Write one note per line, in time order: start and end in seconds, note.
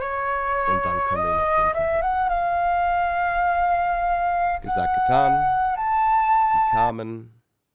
0.00 1.15 C#5
1.15 1.73 D#5
1.74 2.01 E5
2.01 2.29 F#5
2.29 4.59 F5
4.65 5.76 F#5
5.76 6.90 A5